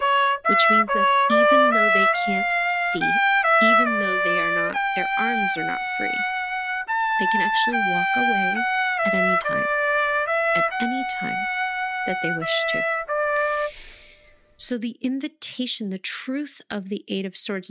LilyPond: \new Staff \with { instrumentName = "trumpet" } { \time 4/4 \tempo 4 = 140 cis''4 e''4 cis''4 d''4 | e''4 f''2 g''4 | e''4 d''2 g''4~ | g''4 fis''2. |
a''2 g''2 | fis''4 e''4 d''2 | e''4 fis''2.~ | fis''4 e''4. d''4. | }